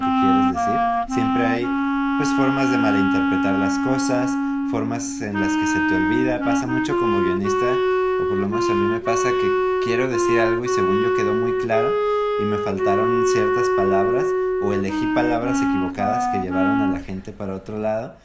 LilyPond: \new Staff \with { instrumentName = "clarinet" } { \time 4/4 \tempo 4 = 113 c'4 ais4 c'4 cis'4~ | cis'1~ | cis'2 dis'2 | cis'8 dis'8 f'4 fis'2 |
f'4 fis'2 f'4 | fis'2 gis'2 | fis'1 | dis'4 cis'4 b4 cis'4 | }